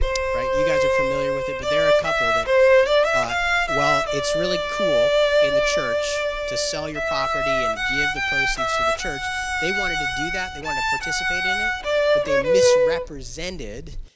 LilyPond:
\new Staff \with { instrumentName = "violin" } { \time 4/4 \tempo 4 = 147 c''1 | d''4 e''4 c''4 d''8 e''8 | f''4 e''4 d''2~ | d''1~ |
d''4 e''2 fis''4 | g''4 e''4 fis''2~ | fis''2 a''4 fis''4~ | fis''4 d''4 cis''8 b'4. | }